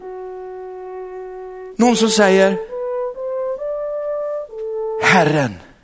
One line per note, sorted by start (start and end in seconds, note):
0.00 1.77 F#4
1.79 2.68 A4
2.68 3.13 B4
3.14 3.57 C5
3.57 4.47 D5
4.49 5.36 A4